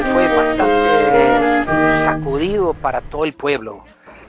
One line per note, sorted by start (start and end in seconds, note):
0.00 0.29 C4
0.00 1.12 D#4
0.00 0.54 G4
0.00 0.57 D#5
0.29 0.56 A#3
0.57 1.10 G#3
0.57 1.11 C5
0.57 1.65 F5
1.10 1.64 A#3
1.10 1.67 D4
1.10 1.40 A#4
1.40 1.66 G#4
1.65 2.22 D#3
1.65 2.21 A#3
1.65 2.20 G4
1.65 2.19 D#5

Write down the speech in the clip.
Fue bastante sacudido para todo el pueblo.